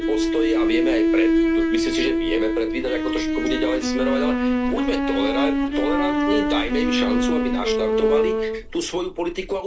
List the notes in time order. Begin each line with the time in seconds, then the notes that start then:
0.00 E4
2.86 D#4
3.81 B3
4.75 C#4
5.71 D4
6.68 B3
7.63 A3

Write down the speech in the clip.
postoje a vieme aj pred, myslím si, že vieme predvídať, ako to všetko bude ďalej smerovať, ale buďme tolerantní, dajme im šancu, aby naštartovali tú svoju politiku a